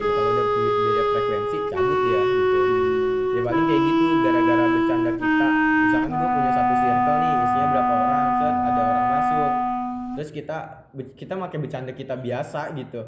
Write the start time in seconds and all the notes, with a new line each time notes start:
0.00 G#4
1.73 F#4
3.49 E4
5.19 D#4
6.08 B3